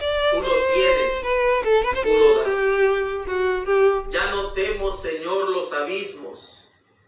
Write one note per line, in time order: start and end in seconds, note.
0.00 0.41 D5
0.42 1.22 C5
1.22 1.63 B4
1.64 1.84 A4
1.84 1.94 B4
1.94 2.03 C5
2.03 2.44 A4
2.44 3.26 G4
3.27 3.65 F#4
3.65 4.06 G4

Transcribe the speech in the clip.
tú lo tienes tú lo das. Ya no temo, Señor, los abismos.